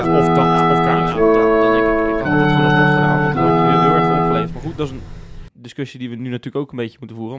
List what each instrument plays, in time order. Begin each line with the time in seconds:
0.00 tuba E3, clarinet B3, saxophone G#4, oboe E5
1.13 tuba A3, clarinet A3, saxophone E4, oboe C#5
2.23 tuba D3, clarinet F#3, saxophone A4, oboe F#5
3.33 tuba E3, clarinet B3, saxophone G#4, oboe E5